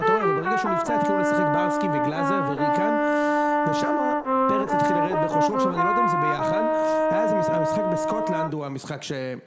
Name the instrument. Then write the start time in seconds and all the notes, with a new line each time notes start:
trombone
0.00 A4
0.21 G4
0.44 F#4
0.65 E4
0.86 D4
2.14 C#4
2.57 D4
4.24 C4
4.67 D4
5.12 D#4
5.31 D4
5.52 C4
5.76 F4
6.38 D#4